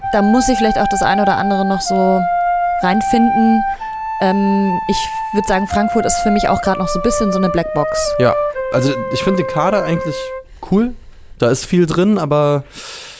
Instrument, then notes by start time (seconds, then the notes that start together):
flute
0.00 G5
1.85 F5
2.80 G5
3.79 A5
5.69 F5
6.63 D5
7.61 D#5
8.05 D5
8.54 C5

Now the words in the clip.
Da muss ich vielleicht auch das eine oder andere noch so reinfinden. Ähm, ich würde sagen, Frankfurt ist für mich auch gerade noch so ein bisschen so eine Blackbox. Ja, also ich finde den Kader eigentlich cool. Da ist viel drin, aber